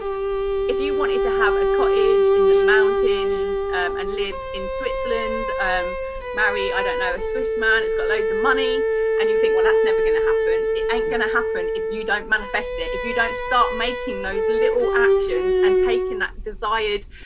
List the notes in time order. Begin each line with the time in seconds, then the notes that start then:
0.00 G4
4.30 C5
6.20 B4
7.17 A4
12.39 B4
14.31 A4
14.80 G4
15.27 F#4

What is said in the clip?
if you wanted to have a cottage in the mountains um, and live in Switzerland, um, marry, I don't know, a Swiss man, it's got loads of money, and you think, well, that's never going to happen. It ain't going to happen if you don't manifest it, if you don't start making those little actions and taking that desired,